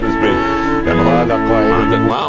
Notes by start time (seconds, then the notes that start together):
0.00 A2 C#4 E4 A4
0.20 B2
0.42 C#3
0.63 D3
0.84 E3 B3 G#4
1.28 A2 C#4 A4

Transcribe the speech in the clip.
نسبية. يعني هو قال قائل ما, عندنا ما,